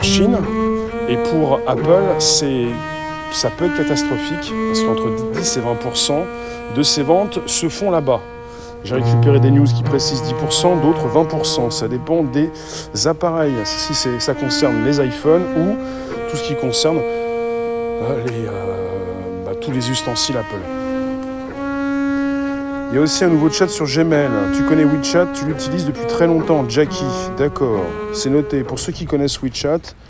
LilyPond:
\new Staff \with { instrumentName = "double bass" } { \time 4/4 \tempo 4 = 67 g8 a8 ais4 dis4 dis'4 | d'4 a4 ais2~ | ais2 ais,4 dis4~ | dis2. dis'4 |
d'4 c'4 ais2~ | ais2 dis'4 c'4 | cis'2 gis4 cis'4~ | cis'8 c'8 ais8 gis8 fis4 gis4 | }